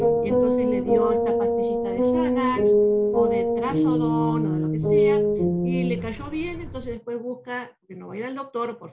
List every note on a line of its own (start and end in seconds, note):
0.00 0.28 A#3
0.29 0.85 B3
0.87 1.97 A#3
1.97 2.53 B3
2.57 3.13 G#3
3.13 3.70 A#3
3.70 4.83 D#3
4.83 5.38 G#3
5.38 5.95 F3